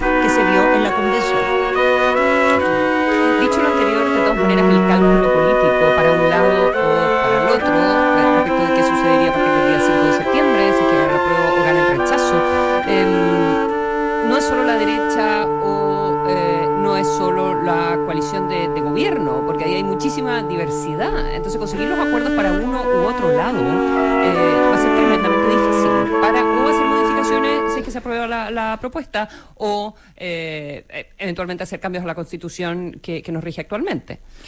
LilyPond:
<<
  \new Staff \with { instrumentName = "trumpet" } { \time 4/4 \tempo 4 = 69 b'4 cis''4 dis''8 e''8 fis''4 | e''4.~ e''16 dis''2 fis''16~ | fis''8. g''2.~ g''16~ | g''8. a''4 g''2 fis''16~ |
fis''1~ | fis''1~ | fis''2.~ fis''8 e''8 | d''2 cis''2 | }
  \new Staff \with { instrumentName = "saxophone" } { \time 4/4 fis'2 b'2~ | b'8 cis''16 b'16 ais'4 b'4.~ b'16 c''16~ | c''8. d''4 c''4. b'8 c''16~ | c''4.~ c''16 d''4 a'4~ a'16~ |
a'1~ | a'1~ | a'2 b'4 fis'4~ | fis'4 b'4 a'2 | }
  \new Staff \with { instrumentName = "clarinet" } { \time 4/4 dis'4 fis'2~ fis'8 gis'8~ | gis'4 fis'2~ fis'16 g'8 a'16~ | a'8. d'4 e'4 f'4 g'16~ | g'8. f'2 e'4 d'16~ |
d'1~ | d'1~ | d'2. cis'4 | d'4 e'2. | }
  \new Staff \with { instrumentName = "cello" } { \time 4/4 b4 ais4 b8 cis'8 dis'4 | cis'4 fis4 b4.~ b16 a16~ | a8. b4 c'4 d'4 e'16~ | e'8. f'4 b4 cis'4 d'16~ |
d'4.~ d'16 d2~ d16~ | d1~ | d4 d'4 b4 ais4 | b8 a8 gis4 a2 | }
>>